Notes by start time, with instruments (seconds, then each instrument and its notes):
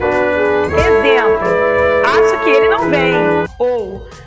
0.00 tuba B3, trombone D4, horn F#4, trumpet B4
0.35 horn G#4
0.68 tuba A3, trombone E4, horn A4, trumpet C#5
1.40 tuba G#3, horn B4, trumpet D5
2.09 tuba A3, horn A4, trumpet C#5
2.78 tuba E3, horn G#4, trumpet B4
3.11 trombone D4